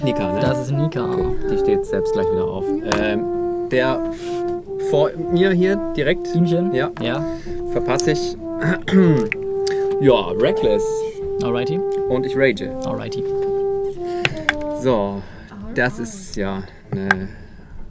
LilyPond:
\new Staff \with { instrumentName = "horn" } { \time 4/4 \tempo 4 = 129 d'4. e'8 fis'4 g'4 | a'4. g'8 f'2 | e'4 f'4 g'4 f'4 | e'4 f'2 e'4 |
f'2 e'4 a'4 | g'2 a'2 | g'2. c'4 | g'2 f'8. dis'16 d'4 | }